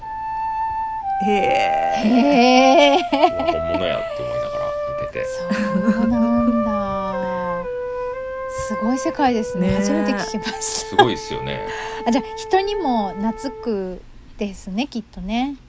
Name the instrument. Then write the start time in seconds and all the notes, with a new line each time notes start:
flute
0.00 A5
1.01 G5
2.08 F5
3.08 E5
4.09 D5
5.14 C5
6.12 D5
7.12 C5
7.63 B4
8.13 C5
9.15 B4
10.18 A4